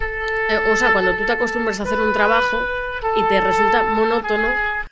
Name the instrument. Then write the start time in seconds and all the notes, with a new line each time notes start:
oboe
0.00 A4
1.84 B4
3.02 A4
4.23 G#4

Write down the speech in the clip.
eh, o sea, cuando tú te acostumbras a hacer un trabajo y te resulta monótono,